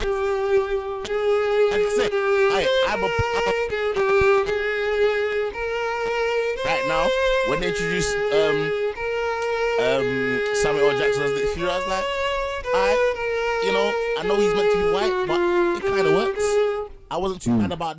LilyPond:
\new Staff \with { instrumentName = "violin" } { \time 4/4 \tempo 4 = 114 g'2 gis'2 | g'4 c''8 ais'4. gis'8 g'8~ | g'8 gis'2 ais'4.~ | ais'8 c''2 gis'4.~ |
gis'4 ais'2 gis'4~ | gis'2 cis''2 | b'4 ais'2 gis'4~ | gis'8 fis'8 f'4 g'4 gis'4 | }